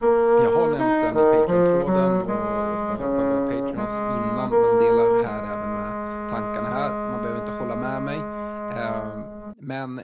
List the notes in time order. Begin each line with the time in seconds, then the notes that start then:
0.01 A#3
0.78 D#4
1.13 D#3
1.46 F3
1.86 F#3
2.27 G#3
2.98 C#3
3.76 G#3
4.50 A#3
5.25 G#3